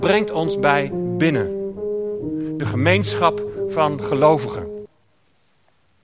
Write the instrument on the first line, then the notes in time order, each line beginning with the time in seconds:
tuba
0.00 G#3
0.44 G3
0.90 F3
1.31 G3
1.75 G#3
2.22 D#3
2.62 G#2
3.05 G#3
3.55 G3
3.96 G#3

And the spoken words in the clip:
brengt ons bij binnen. De gemeenschap van gelovigen.